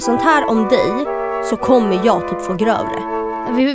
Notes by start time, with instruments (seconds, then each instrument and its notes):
0.00 saxophone E4, bassoon E4, flute G4 B4
0.26 flute A4 C#5
0.51 bassoon B3, saxophone F#4, flute B4 D5
1.02 bassoon A#3, saxophone G4, flute C#5 E5
1.53 bassoon B3, saxophone F#4, flute B4 D5
1.81 bassoon A3
2.07 bassoon G#3, saxophone F4
2.57 bassoon A3, saxophone E4, flute A4 C#5